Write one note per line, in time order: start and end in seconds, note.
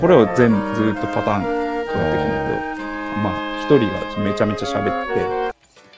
0.00 0.25 D#3
0.00 0.49 A#3
0.00 0.23 G4
0.00 0.47 D#5
0.25 0.49 F3
0.25 0.48 A4
0.47 0.94 G3
0.47 1.40 D#4
0.47 0.94 A#4
0.47 0.93 C#5
0.93 1.40 G#3
0.93 1.38 C5
0.93 1.85 F5
1.38 1.85 A#3
1.38 1.84 D4
1.38 2.76 A#4
1.84 2.77 D#3
1.84 4.13 D#4
1.84 2.77 G5
2.77 4.61 G#3
2.77 4.60 C5
2.77 4.13 G#5
4.13 5.04 G#4
4.13 4.58 D#5
4.59 4.83 C#4
4.59 5.29 C#5
4.59 5.05 F5
4.83 5.06 C4
5.04 5.51 A#3
5.04 5.50 F#4
5.04 5.51 F#5
5.29 5.51 C5